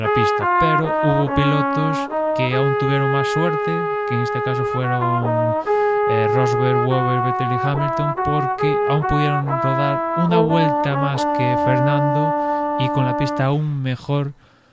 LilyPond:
\new Staff \with { instrumentName = "trombone" } { \time 4/4 \tempo 4 = 143 gis'4 f'4 dis'4 cis'4~ | cis'4 dis'4 gis'2~ | gis'2.~ gis'8 fis'8 | f'8 dis'4 gis'2~ gis'8~ |
gis'8 fis'2 e'4 fis'8~ | fis'8 gis'4 fis'4 e'4.~ | e'8 a8 d'4 cis'8 d'4.~ | d'1 | }